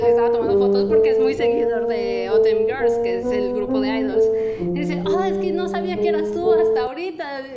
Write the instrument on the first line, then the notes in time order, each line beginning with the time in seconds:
tuba
0.00 A#3
0.46 G3
0.88 A3
1.39 A#3
2.28 A3
2.79 A#3
3.22 B3
3.67 C4
4.12 A3
4.59 F3
5.03 G3
5.94 G#3
6.43 A3